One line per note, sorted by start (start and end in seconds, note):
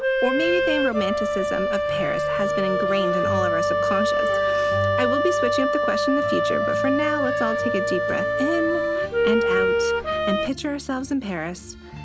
0.00 0.91 C5
0.92 9.10 D5
9.11 10.02 A#4
10.03 10.48 D#5